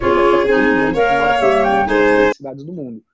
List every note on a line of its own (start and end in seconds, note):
0.00 0.47 C#4
0.00 0.47 F4
0.00 0.93 G#4
0.00 0.45 C#5
0.45 0.94 C4
0.45 0.94 D#4
0.45 0.92 G#5
0.93 1.40 A#3
0.93 1.40 A#4
0.93 1.87 C#5
0.93 1.41 F5
1.40 1.87 G3
1.40 1.85 A#3
1.40 1.64 E5
1.64 1.86 G5
1.85 2.32 G#3
1.85 2.32 D#4
1.85 2.32 C5
1.85 2.32 G#5